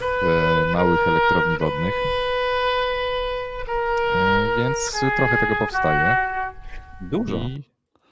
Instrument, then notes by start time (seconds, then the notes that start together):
oboe
0.00 B4
0.77 A#4
1.59 B4
3.67 A#4
4.93 G#4
5.72 F#4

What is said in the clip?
e, małych elektrowni wodnych. E, Więc trochę tego powstaje. Dużo. I,